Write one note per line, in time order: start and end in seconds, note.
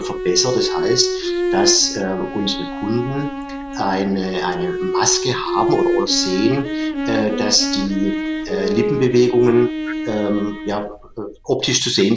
0.00 1.21 F#4
1.21 1.78 F4
1.78 4.21 C#4
4.22 5.44 F#4
5.46 6.06 F4
6.06 6.64 C#4
6.64 6.93 D#4
6.93 7.24 C#4
7.28 7.57 B3
7.57 7.88 C#4
7.89 8.47 D#4
8.47 9.07 G#3
9.09 10.91 D#4